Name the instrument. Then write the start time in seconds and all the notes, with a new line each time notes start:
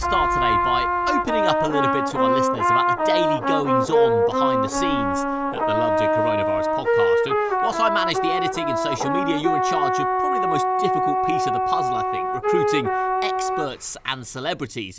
trombone
0.02 F4
1.27 D#4
1.70 C#4
2.15 C4
2.58 F4
2.97 D#4
3.42 C#4
3.66 C4
3.87 A#3
4.30 C4
4.70 C#4
5.60 D#4
6.84 A#4
7.29 G#4
7.50 F#4
7.71 E4
8.14 F#4
8.55 E4
9.03 C#4
9.43 F#4
12.42 G#4
12.84 F#4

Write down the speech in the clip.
start today by opening up a little bit to our listeners about the daily goings on behind the scenes at the London Coronavirus podcast. And whilst I manage the editing and social media, you're in charge of probably the most difficult piece of the puzzle, I think, recruiting experts and celebrities.